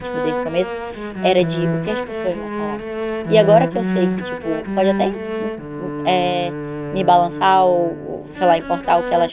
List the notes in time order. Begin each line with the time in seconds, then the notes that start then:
0.01 B3
0.47 A#3
0.94 G#3
1.15 F#3
1.40 E3
1.86 B3
2.07 A3
2.33 G#3
2.79 A3
3.25 E3
3.71 F#3
4.19 B3
4.41 A3
4.66 G3
5.12 A3
5.58 D3
8.35 D4
8.60 C#4
8.84 B3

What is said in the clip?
timidez do começo, era de o que as pessoas vão falar. E agora que eu sei que, tipo, pode até é, me balançar ou, sei lá, importar o que elas